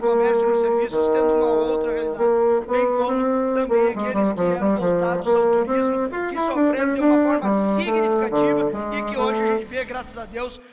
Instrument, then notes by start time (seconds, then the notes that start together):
bassoon
0.00 A#3
0.91 D#3
2.17 A#3
2.67 B3
3.06 C4
3.68 A#3
3.95 G#3
4.12 G3
4.36 F3
4.59 G3
4.79 F3
5.24 A#3
5.66 C4
6.11 F4
6.35 E4
6.54 D4
6.76 C#4
6.98 D4
7.42 G3
7.85 A3
8.30 D3
8.72 G#3
9.16 A3